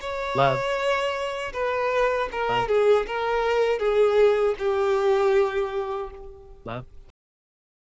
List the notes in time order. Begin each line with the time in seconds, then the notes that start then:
0.00 C#5
1.53 B4
2.31 A#4
2.68 G#4
3.07 A#4
3.79 G#4
4.58 G4